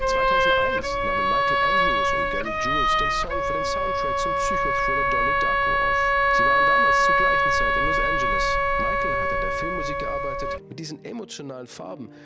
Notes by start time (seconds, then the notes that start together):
0.00 C5
0.82 C#5
2.44 D#5
3.29 C#5